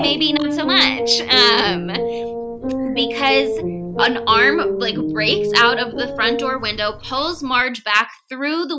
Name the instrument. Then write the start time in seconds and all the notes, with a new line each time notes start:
tuba
0.00 D#4
0.30 D4
0.63 C4
0.96 A#3
1.31 G#3
1.64 F3
1.95 A#3
2.62 C4
2.95 A#3
3.27 A3
3.61 F3
3.95 A#3
4.29 G#3
4.60 G3
4.92 D#3
5.26 G#3
5.59 A#3
5.94 C#4
6.22 A#3